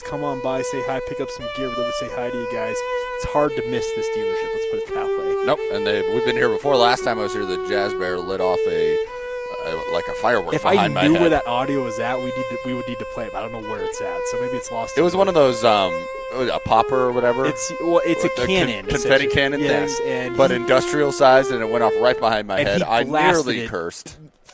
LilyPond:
\new Staff \with { instrumentName = "violin" } { \time 4/4 \tempo 4 = 86 b'2 d''4 b'4~ | b'4 a'2 g'4 | a'4. g'8 fis'2 | a'4 b'2 c''4~ |
c''2.~ c''8 b'16 a'16 | b'4 c''2. | gis'8 ais'8 c''2 gis'4 | ais'4 f'4. g'8 a'4 | }